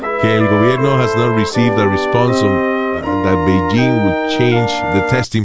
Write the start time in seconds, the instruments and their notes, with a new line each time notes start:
0.00 tuba G#3, trombone E4, horn B4, trumpet E5
0.39 trumpet D5
0.76 tuba A3, horn A4, trumpet C5
1.51 tuba B3, trombone D4, horn G4, trumpet D5
2.25 trombone C4, tuba C4, trumpet D#5
3.02 tuba D4, trombone F4, horn A#4, trumpet A#5
3.76 tuba D#4, trombone D#4, trumpet G5
4.51 tuba A#3, trombone D4, trumpet F5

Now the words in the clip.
que el gobierno has not received a response uh, that Beijing would change the testing